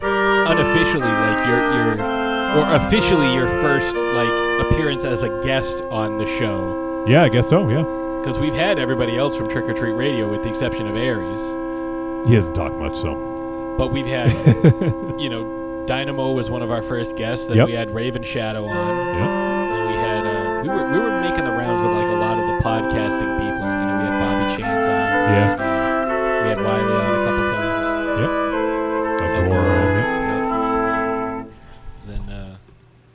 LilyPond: <<
  \new Staff \with { instrumentName = "flute" } { \time 4/4 \tempo 4 = 61 d''4 dis''4 f''2 | g''1~ | g''1~ | g''1~ |
g''2. a''4~ | a''4 g''4 a''4 g''4~ | g''4 f''4 e''4 d''4 | e''8 d''8 c''4 b'8 a'4. | }
  \new Staff \with { instrumentName = "oboe" } { \time 4/4 ais'8 a'8 g'4 c''4 ais'8 a'8 | d''4 c''2.~ | c''1~ | c''1~ |
c''1~ | c''1~ | c''8 b'8 a'4 g'8 a'8 b'4~ | b'4. a'8 gis'4 e'4 | }
  \new Staff \with { instrumentName = "clarinet" } { \time 4/4 g'8 f'8 dis'8 d'8 c'4 f'4~ | f'2 e'2~ | e'1~ | e'1~ |
e'2. f'4~ | f'4 e'4 f'4 e'4 | d'4 c'8 d'8 e'8 fis'8 g'8 f'8 | e'2 d'8 c'4. | }
  \new Staff \with { instrumentName = "bassoon" } { \time 4/4 g4 c'8 ais8 a8 g8 f4 | ais4 c'2.~ | c'1~ | c'1~ |
c'2. f8 g8 | a4 c'4 f4 c4 | g4 a8 b8 c'4 g4 | gis4 a4 e4 a,4 | }
>>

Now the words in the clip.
unofficially like your your or officially your first like appearance as a guest on the show. Yeah, I guess so. Yeah, Because we've had everybody else from Trick or Treat Radio, with the exception of Aries. he hasn't talked much, so But we've had, you know, Dynamo was one of our first guests. Then Yep. we had Raven Shadow on. Yep. And we had uh, we were we were making the rounds with like a lot of the podcasting people. You know, we had Bobby Chains on. We Yeah. had uh, we had Wiley on a couple times. Yep. El El Goro, Goro. yep. Yep. Then uh,